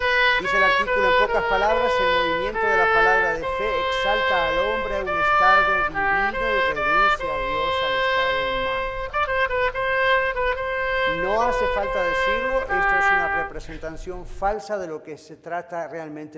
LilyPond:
\new Staff \with { instrumentName = "oboe" } { \time 4/4 \tempo 4 = 142 b'4 cis''4 b'4 ais'4 | b'2 a'2 | c''1 | d''2 g'4 c''4 |
d''4 c''2.~ | c''4. d''8 c''8 b'8 c''4~ | c''8 b'8 c''2 b'4 | c''2 g'2 | }